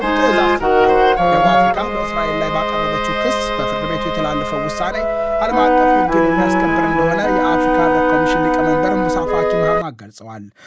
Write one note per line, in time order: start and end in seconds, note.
0.00 0.58 G#3
0.00 0.29 D#4
0.00 0.58 C5
0.00 0.58 G#5
0.29 0.58 F4
0.59 1.17 D#3
0.59 1.16 F#4
0.59 0.88 A#4
0.59 1.17 F#5
0.88 1.16 C5
1.16 1.43 F3
1.16 5.49 G#4
1.16 1.73 C#5
1.16 1.73 F5
1.43 1.72 F#3
1.73 5.48 G#3
1.73 4.89 C5
1.73 4.91 D#5
4.89 9.80 B4
4.89 5.50 E5
5.48 6.06 B3
5.48 6.06 D#4
5.48 6.07 F#5
6.06 6.35 E3
6.06 7.21 E4
6.06 7.21 G#5
6.35 6.64 F#3
6.65 6.93 G#3
6.93 7.20 E3
7.20 9.80 B3
7.20 9.23 D#4
7.20 9.23 F#5
9.25 9.81 G#4
9.25 9.81 D#5